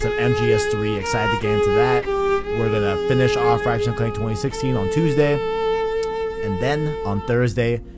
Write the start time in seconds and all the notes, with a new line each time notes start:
0.00 G#4
1.00 A#4
1.42 G#4
2.04 G4
2.44 G#4
4.51 A4